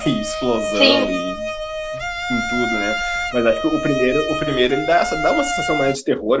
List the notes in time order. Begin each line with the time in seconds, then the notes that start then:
0.00 D#5
2.00 F5
3.31 D#5
4.69 F5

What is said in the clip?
E explosão Sim. e em tudo, né? Mas acho que o primeiro, o primeiro ele dá, dá uma sensação mais de terror